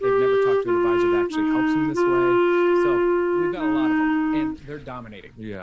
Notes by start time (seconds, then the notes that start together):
0.00 G4
0.64 F4
1.28 D#4
1.93 F4
3.56 D#4